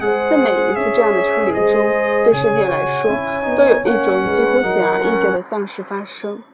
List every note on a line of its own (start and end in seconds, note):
0.00 0.76 G#3
0.00 2.67 G#4
0.00 0.75 C5
0.00 0.75 F#5
0.75 1.53 C#4
0.75 1.51 C#5
0.75 1.52 E5
1.53 2.32 G#3
1.53 2.30 C5
1.53 2.30 D#5
2.30 3.08 C#3
2.30 4.23 C#5
2.30 3.85 G#5
2.67 3.06 F#4
3.07 3.46 C#4
3.07 3.42 E4
3.42 3.84 B3
3.42 3.81 D#4
3.85 4.23 A#3
3.85 4.61 C#4
3.85 5.37 F#5
4.23 4.62 G#3
4.23 4.60 B4
4.60 5.37 F#3
4.60 5.00 D#4
4.60 5.37 A#4
5.02 5.37 C#4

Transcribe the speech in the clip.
在每一次这样的撤离中，对世界来说都有一种几乎显而易见的丧失发生。